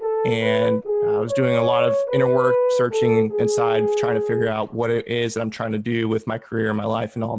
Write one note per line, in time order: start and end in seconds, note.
0.00 0.40 A4
0.40 0.81 B4
0.85 1.26 G#4
1.27 2.07 C#5
2.07 2.90 B4
2.90 3.29 A4
3.29 4.52 G#4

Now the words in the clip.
And I was doing a lot of inner work, searching inside, trying to figure out what it is that I'm trying to do with my career, my life, and all